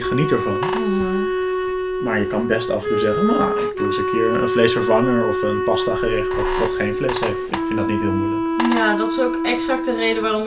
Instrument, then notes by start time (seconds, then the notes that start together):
clarinet
0.00 F#4
2.81 G#4
3.73 F#4
7.50 E4